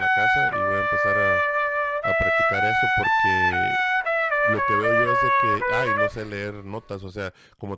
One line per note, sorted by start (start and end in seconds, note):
0.00 0.51 F#5
0.52 2.02 D5
2.02 2.53 E5
2.53 3.03 F#5
3.03 3.52 A5
3.52 4.03 F#5
4.05 4.30 E5
4.30 4.55 D5
4.56 4.82 C#5
4.82 5.06 D5
5.06 5.57 C#5
5.60 5.85 B4
5.85 5.97 C#5
5.97 6.09 D5